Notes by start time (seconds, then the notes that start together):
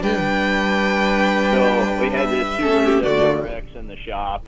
0.00 G3 D4 B4 G5
2.16 E5
2.60 A3 C#4 A4
2.83 G4
3.02 D3 A3 F#4 D5